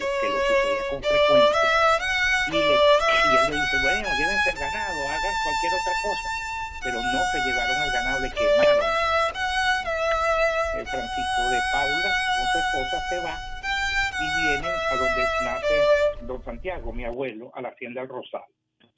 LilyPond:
\new Staff \with { instrumentName = "violin" } { \time 4/4 \tempo 4 = 119 cis''2 d''4 e''4 | fis''4 d''4 e''4 fis''4 | gis''4 a''2.~ | a''4. fis''2~ fis''8~ |
fis''8 d''4 e''4 fis''4 e''8~ | e''4. fis''2~ fis''8~ | fis''2. g''4 | fis''4 e''2 d''4 | }